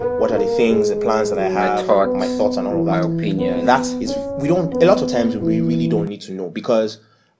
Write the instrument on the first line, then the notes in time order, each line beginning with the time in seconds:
tuba
0.00 B3
0.35 A#3
0.69 G#3
1.37 F#3
2.03 B3
2.70 E3
3.37 B3
4.06 C#4
4.71 B3
5.40 E3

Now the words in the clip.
What are the things, the plans that I have? thoughts, my thoughts, and all of that. my opinions. That is, we don't. A lot of times, we really don't need to know because,